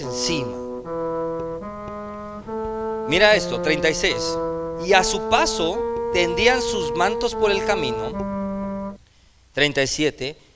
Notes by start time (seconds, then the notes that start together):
0.00 B2
0.83 E3
1.60 G#3
2.46 A3
3.30 F3
4.06 E3
4.89 A3
5.71 A#3
7.30 A3
8.11 G3